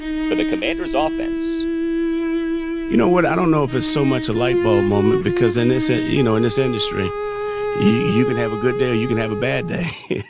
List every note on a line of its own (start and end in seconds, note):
0.00 0.61 D#4
0.63 3.67 E4
3.67 4.29 D#4
4.33 4.91 F4
4.91 5.21 F#4
5.24 5.55 F4
5.56 6.16 D#4
6.16 9.83 G#4